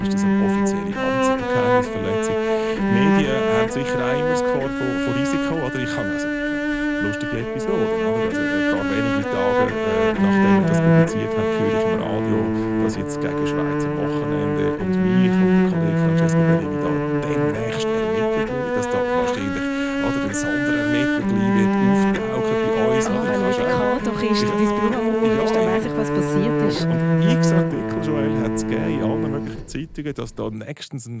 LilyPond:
\new Staff \with { instrumentName = "cello" } { \time 4/4 \tempo 4 = 65 g4 c'8 b8 a4 g8 a8 | b4 cis'4 d'2 | a4 d'8 cis'8 b8 a8 g8 e8 | a4 a,4 d2 |
fis4 e4 d4 a4 | b4 cis'4 d'4 g4 | a4 b4 gis4 a4 | d4 e4 a,2 | }